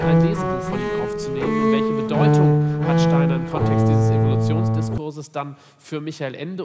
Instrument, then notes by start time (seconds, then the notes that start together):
double bass
0.00 E3
0.35 F#3
0.70 G#3
1.44 A3
2.15 D3
2.83 E3
3.58 A2